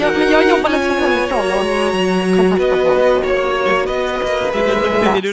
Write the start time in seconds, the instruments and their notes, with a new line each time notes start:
0.00 cello D#4, viola F#4, violin A#4 F#5
0.61 cello C#4, viola F4, violin C#5 G#5
0.97 cello B3
1.29 cello A#3, viola F#4, violin A#5
1.61 cello G#3
1.92 cello F#3
2.56 cello B3, violin B4 D#5
3.22 cello A#3, violin C#5
3.85 cello B3, violin B4 D#5
4.23 cello A#3
4.51 cello G#3, viola G#4, violin E5